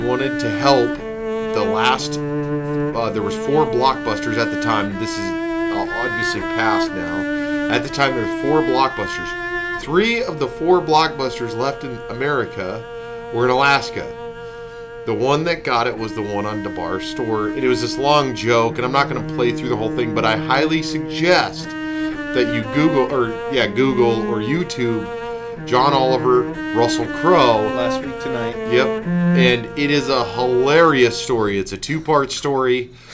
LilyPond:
\new Staff \with { instrumentName = "cello" } { \time 4/4 \tempo 4 = 61 d'4 a4 d4 a4 | d'4 e'4 f'8 e'8 d'4 | e'4 f'4 ais2~ | ais1~ |
ais16 dis'2~ dis'8. dis4~ | dis2 dis'8 d'8 c'8 ais8 | gis4 ais4 dis4 dis'8 d'8 | c'8 ais8 a8 f8 ais2 | }